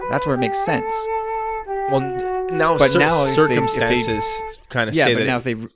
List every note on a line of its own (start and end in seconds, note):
0.00 0.33 B4
0.35 0.65 G4
0.65 1.64 A4
1.65 1.98 G4
1.98 2.64 F#4
2.65 3.24 B4
3.24 4.56 A4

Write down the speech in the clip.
That's where it makes sense. Well, now, but cir- now circumstances kind of yeah, say but that. now if they